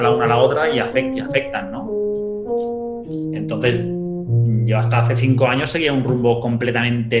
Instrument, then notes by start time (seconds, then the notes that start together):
tuba
0.00 A3
0.61 A#3
0.92 C4
1.25 C#4
1.85 G#3
2.45 A#3
3.05 D#3
3.68 F3
4.26 A#2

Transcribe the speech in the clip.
la una a la otra y, y afectan, ¿no? Entonces, yo hasta hace cinco años seguía un rumbo completamente